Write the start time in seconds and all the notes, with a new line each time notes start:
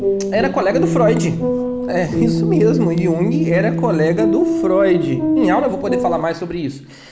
0.00 G3
0.38 F#3
0.71 E3
1.39 B3
2.12 E3
4.16 E4
5.18 D#4
5.51 C#4
5.87 B3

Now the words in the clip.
era colega do Freud. É isso mesmo, Jung era colega do Freud. Em aula eu vou poder falar mais sobre isso.